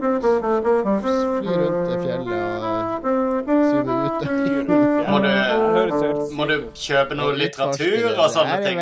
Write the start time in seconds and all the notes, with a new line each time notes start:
0.00 C4
0.22 A#3
0.41 A3
0.63 A#3
0.83 G3
1.02 C4
1.45 F3
2.25 F4
2.61 E4
3.02 C4
3.46 D4
3.85 E4
4.23 C#4
4.67 D4
5.06 G3
5.47 A3
5.88 D3